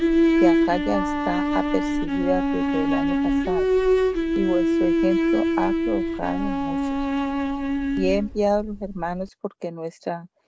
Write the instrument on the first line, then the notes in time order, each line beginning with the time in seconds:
viola
0.00 E4
0.70 D4
2.07 C#4
3.45 F#4
4.14 E4
6.21 C#4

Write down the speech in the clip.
que acá ya está apercibida desde el año pasado, y vuestro ejemplo ha provocado a muchos. Y he enviado a los hermanos porque nuestra